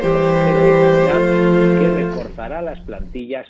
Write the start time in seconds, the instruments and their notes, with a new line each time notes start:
0.00 cello E3, viola G3, violin G4 C5
1.10 cello F3, viola A3, violin F4